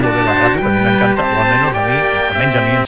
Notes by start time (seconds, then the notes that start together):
0.00 D4 F#4 D5 A5
0.27 C5
0.57 G3 G4 B4 G5
1.15 C4 C5 A5
1.73 A#3 D5 G5
2.34 C4 E5